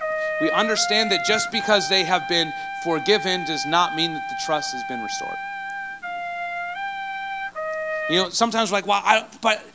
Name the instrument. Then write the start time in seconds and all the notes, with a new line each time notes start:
trumpet
0.00 D#5
0.75 F5
1.52 G5
6.02 F5
6.75 G5
7.55 D#5